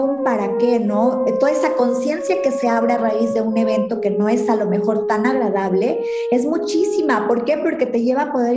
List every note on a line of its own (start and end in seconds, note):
0.00 0.18 C#5
0.18 0.39 C5
0.39 0.83 A#4
0.85 2.15 C5
2.15 3.46 C#5
3.49 3.89 C5
3.89 5.64 G#4
5.64 6.52 A#4
6.52 7.40 G#4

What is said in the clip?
un para qué, ¿no? Toda esa conciencia que se abre a raíz de un evento que no es a lo mejor tan agradable, es muchísima. ¿Por qué? Porque te lleva a poder